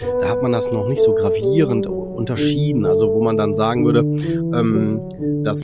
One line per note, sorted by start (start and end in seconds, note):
0.01 0.95 B3
0.95 1.41 A3
1.41 1.87 G3
1.87 2.34 F#3
2.36 2.81 D3
2.81 3.75 A3
3.75 4.22 D3
4.22 4.69 E3
4.72 5.18 F#3
5.18 5.62 D3